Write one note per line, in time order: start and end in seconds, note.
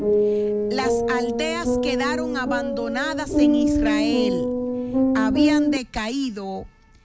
0.00 0.82 G#3
0.82 1.64 A#3
1.64 2.44 B3
2.44 3.27 C#4
3.33 4.11 D4
4.11 4.93 B3
4.93 5.34 C4
5.34 5.75 D4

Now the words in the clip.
las aldeas quedaron abandonadas en Israel, habían decaído.